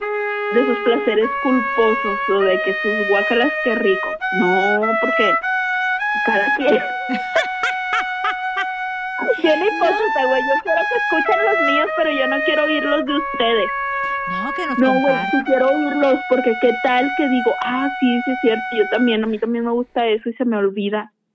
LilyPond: \new Staff \with { instrumentName = "trumpet" } { \time 4/4 \tempo 4 = 100 gis'2 cis''2 | dis''2. fis''4 | e''4 fis''4 gis''4 fis''4~ | fis''2.~ fis''8. gis''16~ |
gis''8. a''4 gis''4 e''4 dis''16~ | dis''4.~ dis''16 cis''2~ cis''16~ | cis''8. g''4 fis''2~ fis''16~ | fis''1 | }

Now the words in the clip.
de sus placeres culposos o de que sus guacalas, qué rico. No, porque cada quien. Tiene hipócrita, güey. Yo quiero que escuchen los míos, pero yo no quiero oír los de ustedes. No, que nos No, güey, quiero oírlos porque qué tal que digo, ah, sí, sí es cierto, yo también, a mí también me gusta eso y se me olvida.